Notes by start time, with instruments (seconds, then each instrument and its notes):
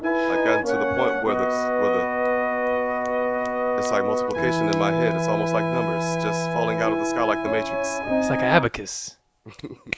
0.00 tuba E4, trombone E4, horn B4, trumpet G#5
0.33 trombone D#4
0.62 tuba A#3, trombone C#4, horn C#5, trumpet F#5
1.25 tuba B3, trombone F#4, horn B4, trumpet D#5
4.33 tuba E3, trombone E4, trumpet G#5
6.82 tuba E4
7.42 tuba C#4, horn C#5
8.03 tuba C4, trombone D#4, horn D#5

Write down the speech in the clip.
I've gotten to the point where the where the it's like multiplication in my head. It's almost like numbers just falling out of the sky like the Matrix. It's like an abacus.